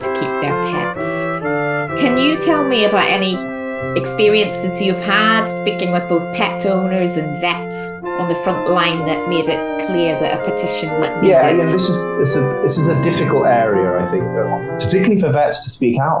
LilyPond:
<<
  \new Staff \with { instrumentName = "trumpet" } { \time 4/4 \tempo 4 = 127 c''4. d''8 e''4 f''4 | e''4 d''2 e''4~ | e''8 f''2.~ f''8~ | f''1~ |
f''4 a''2 f''4 | g''2 f''2 | dis''4 d''2 c''4~ | c''4 a'4 g'2 | }
  \new Staff \with { instrumentName = "horn" } { \time 4/4 g'4 a'8 b'8 cis''4 d''4 | c''4 b'2 c''4~ | c''1~ | c''1 |
a'4 c''2 ais'4~ | ais'4 c''2 ais'8 gis'8 | g'4 gis'4 g'8 f'8 e'4~ | e'4 c'4 d'4 e'4 | }
  \new Staff \with { instrumentName = "trombone" } { \time 4/4 e'4 f'4 g'4 a'4 | g'1~ | g'4 a'2.~ | a'1~ |
a'4 f'2. | dis'2. d'4 | c'2 b4 g4~ | g4 f2 e4 | }
  \new Staff \with { instrumentName = "tuba" } { \time 4/4 c'4 f4 e4 d4 | e8 f8 g2 c'4 | c4 f2.~ | f1~ |
f4 f'4 dis'4 d'4 | dis'8 d'8 c'8 ais8 gis4 ais4 | c'4 f4 g4 c4~ | c4 f4 b,4 cis4 | }
>>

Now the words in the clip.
to keep their pets. Can you tell me about any experiences you've had speaking with both pet owners and vets on the front line that made it clear that a petition was needed? Yeah, you know, this is this is a, this is a difficult area, I think, particularly for vets to speak out